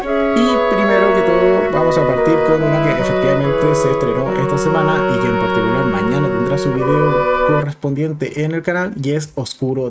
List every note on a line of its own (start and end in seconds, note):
0.00 0.44 C#4
0.00 0.88 G#4
0.00 1.69 C#5
0.00 1.73 E5
0.46 0.86 B3
0.86 1.71 A#3
0.86 2.54 F#4
1.71 2.14 B3
1.71 4.24 B4
1.71 2.58 D#5
2.15 2.57 A#3
2.54 2.97 G#3
2.54 2.96 E4
2.54 2.99 E5
2.97 3.39 F#3
2.97 3.40 F#4
2.97 3.41 D#5
3.40 4.25 E3
3.40 4.24 G#4
3.40 6.77 C#5
4.24 6.79 F#3
4.24 7.62 F#4
4.24 6.78 A#4
6.77 7.63 B3
6.77 7.63 B4
6.77 7.61 D5